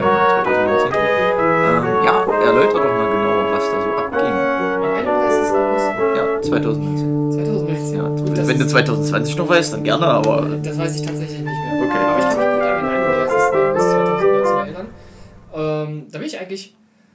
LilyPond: <<
  \new Staff \with { instrumentName = "trumpet" } { \time 4/4 \tempo 4 = 131 cis''4 b'8 cis''8 dis''4 e''4 | cis''4 c''4 cis''2~ | cis''4 fis''4. e''8 d''4 | e''2 fis''2~ |
fis''1~ | fis''1~ | fis''4 a''2 g''8 f''8 | e''4 f''8 e''8 d''2 | }
  \new Staff \with { instrumentName = "horn" } { \time 4/4 ais'4 fis'4 b'2 | a'4 gis'2.~ | gis'4 cis''4 ais'4 fis'4 | b'4 a'2.~ |
a'1~ | a'1~ | a'2 d''2 | c''2. b'4 | }
  \new Staff \with { instrumentName = "trombone" } { \time 4/4 fis'4 dis'4 gis'2 | fis'4 dis'4 e'2~ | e'4 cis'2 d'4~ | d'4 cis'4 d'2~ |
d'1~ | d'1~ | d'2 f'4 g'4~ | g'4 f'8 g'8 a'4 g'8 f'8 | }
  \new Staff \with { instrumentName = "tuba" } { \time 4/4 fis4 b8 ais8 gis8 fis8 e4 | fis4 gis4 cis'2~ | cis'4 ais4 fis4 b8 a8 | g4 a4 d2~ |
d1~ | d1~ | d4. d'4 c'8 b4 | c'8 b8 a8 g8 f4 g4 | }
>>